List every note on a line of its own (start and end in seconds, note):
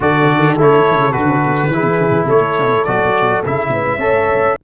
0.00 0.57 D3
0.00 0.56 F#4
0.00 1.72 A4
0.00 0.58 D5
0.57 1.14 A3
0.57 1.12 E4
0.57 1.12 C#5
1.12 1.67 D3
1.12 1.69 F#4
1.12 2.26 B4
1.67 2.24 E3
1.73 2.86 E4
1.73 2.25 G#4
2.25 2.85 A3
2.25 3.68 A4
2.25 2.84 C#5
2.84 3.43 F#3
2.84 3.44 F#4
2.84 3.41 D5
3.45 3.98 C#3
3.45 4.00 E4
3.45 4.56 E5
3.72 3.98 B4
3.98 4.55 C#4
3.98 4.56 A4
3.98 4.55 C#5